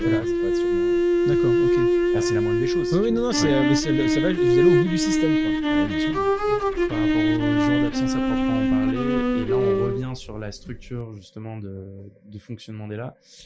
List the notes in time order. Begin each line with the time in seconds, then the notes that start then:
0.00 E4
0.22 F4
3.31 D4
3.82 D#4
4.35 F4
4.85 D#4
5.62 D4
5.90 D#4
6.14 G4
6.38 G#4
6.61 G4
6.76 F4
6.91 D#4
7.39 D4
7.92 C4
8.94 B3
9.48 G3